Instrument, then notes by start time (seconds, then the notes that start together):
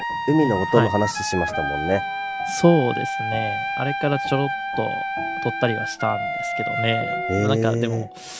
trumpet
0.00 A#5
1.14 G#5
1.52 G5
5.99 F5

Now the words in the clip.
海の音の話しましたもんね、はい。そうですね。あれからちょろっと撮ったりはしたんですけどね。なんかでも、